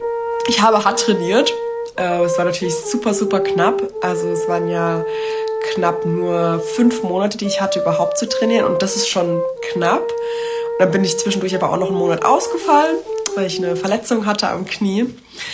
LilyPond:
\new Staff \with { instrumentName = "horn" } { \time 4/4 \tempo 4 = 138 ais'4. a'8 ais'2~ | ais'8 c''16 d''16 c''4 ais'8 gis'8 g'4~ | g'4 a'2.~ | a'1~ |
a'4 d''2 c''4~ | c''8 ais'8 c''4 ais'2~ | ais'2~ ais'8 a'8 g'4 | a'8 ais'8 g'8 ais'8 a'8 g'8 fis'4 | }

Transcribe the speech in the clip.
Ich habe hart trainiert. Äh, es war natürlich super, super knapp. Also es waren ja knapp nur fünf Monate, die ich hatte, überhaupt zu trainieren. Und das ist schon knapp. Und dann bin ich zwischendurch aber auch noch einen Monat ausgefallen weil ich eine Verletzung hatte am Knie.